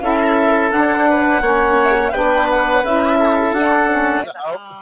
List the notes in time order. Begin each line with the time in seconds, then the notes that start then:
0.00 C#4 E4 A4 E5
0.71 D4 F#5
1.09 B4
1.41 A#3 C#4 C#5
2.11 B3 D4 B4 G5
2.49 F#5
2.83 C#4 E4 E5
3.18 A4
3.52 D4 F#5
3.89 C#4